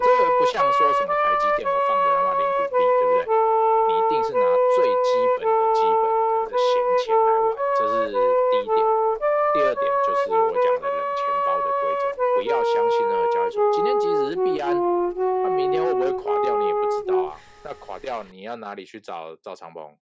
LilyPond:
\new Staff \with { instrumentName = "saxophone" } { \time 4/4 \tempo 4 = 111 b'4 cis''4 d''4 cis''4~ | cis''4 b'4 a'2 | b'2 a'2 | b'4 a'4 cis''4 b'4 |
a'4 d''4 cis''4 a'8 b'8 | cis''2~ cis''8 b'8 ais'4~ | ais'4 gis'4. fis'8 f'4 | fis'2 gis'4. fis'8 | }